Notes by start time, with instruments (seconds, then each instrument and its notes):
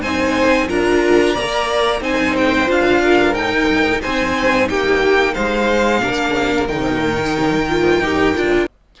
0.00 cello C4, viola D#4, violin C5 G#5
0.68 cello D4, viola F4, violin A#4 A#5
1.33 cello A#3, viola A#4, violin D5
2.00 cello C4, viola D#4, violin C5 G#5
2.36 violin G5
2.66 cello D4, viola F4, violin F5
3.02 violin A#4
3.33 cello D#4, viola D#4, violin G5
4.01 cello C4, violin C5 G#5
4.69 cello A#3, violin G4 G5
5.33 cello G#3, violin C5 F5
6.00 cello A#3, viola D4, violin A#4
6.67 cello D#3, viola D#4, violin G5
7.69 viola F4
7.99 cello D#4, viola G4
8.35 cello D4, viola F4